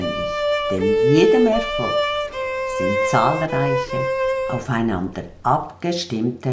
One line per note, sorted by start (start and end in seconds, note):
0.00 0.77 D5
0.79 1.51 A4
1.51 2.28 D5
2.32 3.47 C5
3.48 3.86 B4
3.88 4.65 C5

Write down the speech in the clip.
nicht, denn jedem Erfolg sind zahlreiche, aufeinander abgestimmte